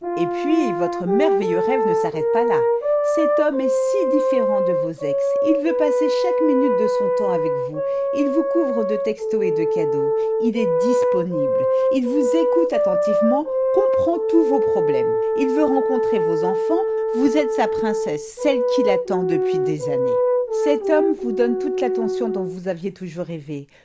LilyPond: \new Staff \with { instrumentName = "horn" } { \time 4/4 \tempo 4 = 85 f'4. g'8 a'4 ais'4 | d''4 c''2 cis''4 | b'2. cis''4~ | cis''4 a'2 b'4 |
c''4 b'4 d''4 c''4 | a'1~ | a'2 b'4 fis'4 | b'4 a'8 g'8 fis'2 | }